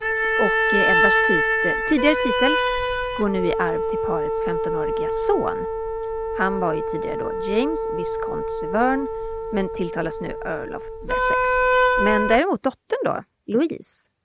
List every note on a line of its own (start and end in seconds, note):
0.01 1.96 A4
1.96 3.24 B4
3.24 11.07 A4
11.08 12.39 B4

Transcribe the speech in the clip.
Och eh, Edwards titel, tidigare titel går nu i arv till parets 15-åriga son. Han var ju tidigare då James, Viscount Severn, men tilltalas nu Earl of Wessex. Men däremot dottern då, Louise,